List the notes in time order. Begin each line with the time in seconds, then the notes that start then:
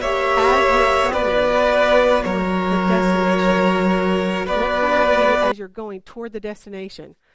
0.00 A#3 G4 C#5 E5
1.12 B3 F#4 B4 D5
2.23 F#3 A#4 C#5
4.45 B3 B4 D5